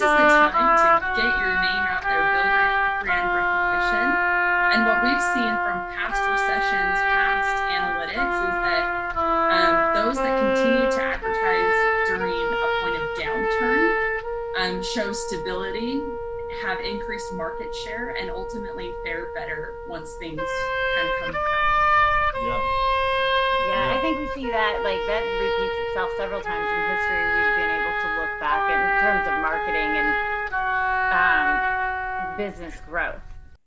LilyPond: \new Staff \with { instrumentName = "oboe" } { \time 4/4 \tempo 4 = 59 d'8 e'8 fis'4 g'4 f'4~ | f'2 g'2 | f'4 e'4 c'4 a'4 | ais'4 a'4 ais'2~ |
ais'1 | c''4 d''4 c''2 | ais'2 gis'2 | g'4 gis'4 fis'2 | }